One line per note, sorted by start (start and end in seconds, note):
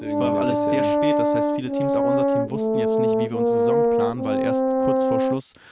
0.00 1.64 D4
1.64 2.48 C#4
2.49 3.30 A3
3.30 4.13 A#3
4.16 5.40 C4